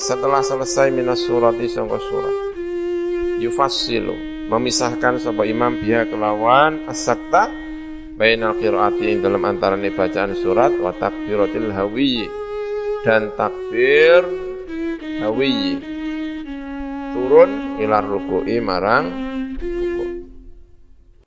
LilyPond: \new Staff \with { instrumentName = "viola" } { \time 4/4 \tempo 4 = 95 g'4 f'2 g'4 | f'2 dis'2~ | dis'1~ | dis'4~ dis'16 f'2 dis'8.~ |
dis'16 f'4 dis'2 gis'8.~ | gis'4~ gis'16 fis'2 e'8 dis'16~ | dis'16 cis'8. dis'4 cis'2~ | cis'2 c'4 f'4 | }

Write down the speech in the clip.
setelah selesai minas surati sangka surah. Yufassilu, memisahkan sapa imam biha kelawan as-saktah bainal qiraati ing dalam antarane bacaan surat wa takbiratil hawi dan takbir hawi turun ilar ruku'i marang ruku.